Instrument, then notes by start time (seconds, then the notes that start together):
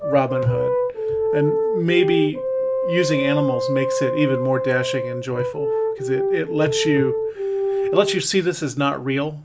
horn
0.00 D5
0.26 C5
0.47 B4
0.95 A4
1.86 G4
2.33 C5
5.30 B4
5.53 A4
5.97 G4
6.44 A4
7.35 G4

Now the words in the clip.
Robin Hood. And maybe using animals makes it even more dashing and joyful because it, it lets you it lets you see this as not real.